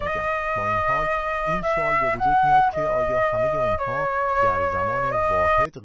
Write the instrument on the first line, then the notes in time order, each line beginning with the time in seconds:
flute
0.00 D#5
1.62 E5
2.17 F#5
2.72 D#5
3.78 C#5
5.11 D#5